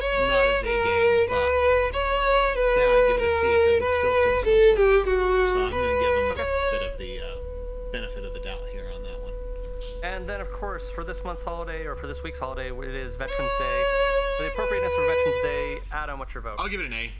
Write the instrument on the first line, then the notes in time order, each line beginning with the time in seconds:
violin
0.00 C#5
0.63 A#4
1.27 B4
1.93 C#5
2.55 B4
3.17 A#4
3.80 B4
4.44 A4
4.76 G4
5.06 F#4
5.71 B4
6.36 C#5
6.96 B4
13.28 C#5
14.54 B4